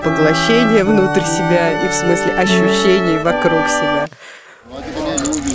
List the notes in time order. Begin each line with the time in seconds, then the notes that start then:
0.00 E3 C#4 G4 E5
0.82 D3 D4 F#4 F#5
1.22 E3 G4
1.63 F#3 A4
2.03 G3
2.44 A3 C#4 E5
3.24 B3 D4 G4 D5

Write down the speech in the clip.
поглощения внутрь себя, и в смысле ощущений вокруг себя.